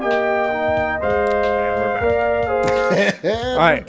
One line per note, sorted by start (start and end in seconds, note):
0.00 1.01 A#3
0.00 0.49 G4
0.00 1.98 D#5
0.00 0.99 G5
0.52 1.00 D#4
1.00 2.00 G#3
1.00 1.98 C5
1.00 2.95 F5
1.99 2.95 A#3
1.99 2.47 A#4
1.99 2.48 D5
2.47 2.95 G#4
2.47 2.95 C5